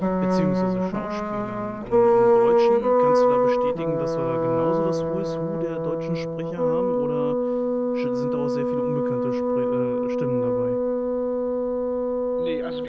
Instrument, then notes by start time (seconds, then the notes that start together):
bassoon
0.00 F#3
0.91 G#3
1.90 A#3
2.80 B3
3.74 E3
6.54 B3